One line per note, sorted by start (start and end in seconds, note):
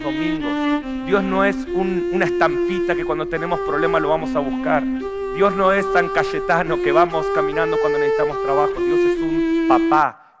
0.00 0.39 D#4
0.40 0.81 D4
0.81 1.64 C4
1.67 3.33 F4
3.35 4.18 G4
4.18 5.00 C4
5.00 6.66 G4
6.66 7.07 F4
7.10 7.52 G4
7.52 8.30 A4
8.30 8.72 G4
8.77 9.16 F4
9.16 10.00 E4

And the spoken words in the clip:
domingos. Dios no es una estampita que cuando tenemos problemas lo vamos a buscar. Dios no es San Cayetano que vamos caminando cuando necesitamos trabajo. Dios es un papá